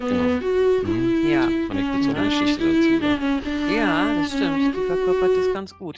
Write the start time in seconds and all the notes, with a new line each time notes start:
0.00 B3
0.41 F#4
0.86 E4
1.70 C#4
2.15 D4
2.59 E4
3.01 D4
3.18 C#4
3.44 D4
4.30 C#4
4.73 F#4